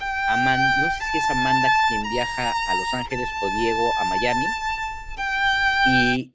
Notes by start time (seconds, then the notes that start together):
0.00 G5
1.00 A5
2.03 A#5
3.10 A5
5.17 G5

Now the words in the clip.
Amanda, no sé si es Amanda quien viaja a Los Ángeles o Diego a Miami, y